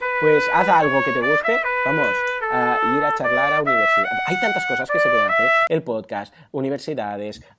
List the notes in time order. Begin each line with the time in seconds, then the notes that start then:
0.00 B4
0.81 C#5
1.21 D5
1.43 E5
1.64 B4
2.41 A4
3.23 D5
3.65 E5
4.04 F#5
4.88 D5
5.29 E5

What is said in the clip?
pues haz algo que te guste, vamos, ir a charlar a universidad. Hay tantas cosas que se pueden hacer, el podcast, universidades,